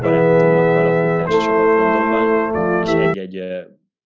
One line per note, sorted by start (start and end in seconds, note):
0.00 1.27 E3
0.00 1.28 B3
0.00 1.26 G#4
0.00 1.26 E5
1.26 2.54 A3
1.26 3.14 A3
1.26 2.52 E4
1.26 2.52 C5
2.52 2.85 F3
2.52 2.84 F4
2.52 2.85 D5
2.85 3.14 E3
2.85 3.14 G4
2.85 3.14 E5